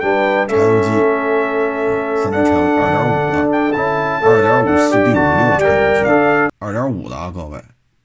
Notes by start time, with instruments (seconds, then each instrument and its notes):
0.00 tuba G3, trombone D4, horn B4, trumpet G5
0.48 tuba A3, trombone C#4, horn A4, trumpet E5
2.31 trombone D4, tuba D4, trumpet F#5
2.80 tuba D3
3.29 tuba D4
3.52 trumpet G5
3.72 tuba C#4, trombone E4, trumpet A5
4.20 tuba A3, trombone A4, horn C#5
4.65 tuba D4, horn D5, trumpet F#5
4.90 trombone G4, trumpet G5
5.12 tuba D3, trombone F#4, trumpet A5
5.56 tuba G3, trumpet G5
5.63 trombone A#4
6.04 tuba D4, trombone A4, trumpet F5